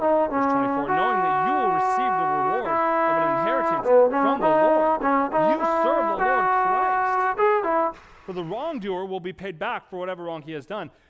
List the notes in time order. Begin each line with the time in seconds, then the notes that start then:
0.00 D#4
0.29 C#4
0.87 F#4
2.65 E4
3.83 B3
4.10 C#4
4.41 D#4
5.01 C#4
5.32 D#4
5.58 E4
6.18 F#4
7.37 G#4
7.63 E4